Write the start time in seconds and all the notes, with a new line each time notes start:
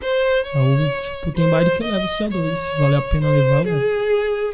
0.02 C5
0.43 C#5
1.35 C5
1.81 D#5
2.30 C#5
3.21 C5
3.64 G#4